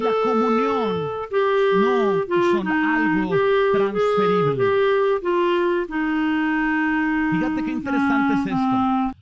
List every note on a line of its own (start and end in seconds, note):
0.00 1.29 A4
1.30 2.27 G4
2.27 2.60 F4
2.62 3.27 D#4
3.28 3.91 G4
3.91 4.55 G#4
4.55 5.21 G4
5.21 5.87 F4
5.88 7.82 D#4
7.82 8.47 C#4
8.47 9.12 C4